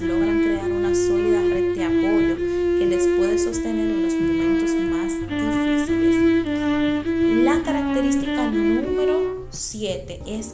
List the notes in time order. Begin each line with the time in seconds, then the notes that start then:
0.00 E4
0.60 F4
1.77 E4
2.37 F4
3.51 E4
5.29 D4
5.87 E4
6.44 D4
7.04 E4
7.64 C#4
8.25 D4
8.52 E4
8.84 F#4